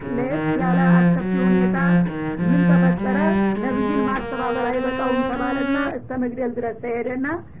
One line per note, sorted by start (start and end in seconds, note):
0.01 0.30 C#3
0.30 0.59 D#3
0.59 1.18 F3
1.20 1.75 F#3
1.75 2.05 F3
2.08 2.38 D#3
2.38 2.97 F3
2.97 3.56 G3
3.56 4.15 G#3
4.18 4.74 A#3
4.74 5.33 C4
5.34 5.91 C#4